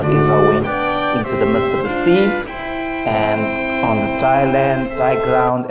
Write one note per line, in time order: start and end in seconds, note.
0.00 0.61 D3
0.00 0.62 A3
0.00 0.63 F#4
0.00 0.62 D5
0.62 1.24 B3
0.62 1.24 D4
0.62 1.23 D5
0.62 1.24 G5
1.23 1.85 C4
1.23 1.85 G4
1.23 2.14 C5
1.23 1.83 E5
1.83 2.45 D4
1.83 2.46 F4
1.83 2.44 F5
2.14 2.44 B4
2.45 3.06 E4
2.45 4.92 E4
2.45 5.50 C5
2.45 4.89 G5
3.07 5.50 C4
4.89 5.50 A4
4.89 5.50 E5